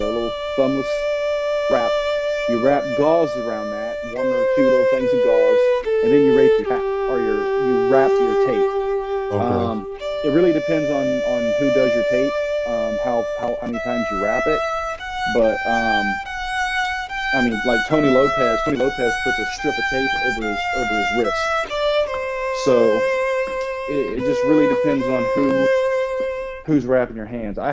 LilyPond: \new Staff \with { instrumentName = "violin" } { \time 4/4 \tempo 4 = 72 d''1~ | d''4 c''4 b'4 a'4 | g'1 | d''1~ |
d''8 e''4. fis''8 g''4 fis''8~ | fis''8 g''8 fis''8 e''4 fis''4 g''8~ | g''8 f''4 e''8 d''8 c''4.~ | c''4 b'4 c''2 | }